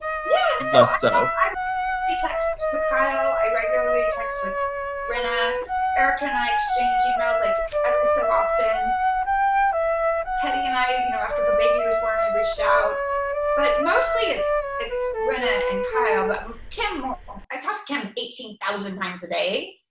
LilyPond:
\new Staff \with { instrumentName = "flute" } { \time 4/4 \tempo 4 = 117 dis''2 e''4 fis''4~ | fis''8 e''8 dis''4 e''4 dis''4 | cis''2 b'4 fis''4 | gis''4 fis''4 e''4 d''4 |
e''4 fis''4 g''4 e''4 | fis''2 d''4 e''4~ | e''8 d''8 cis''4 d''4 e''4 | d''8 cis''8 b'8 a'8 b'4 a'4 | }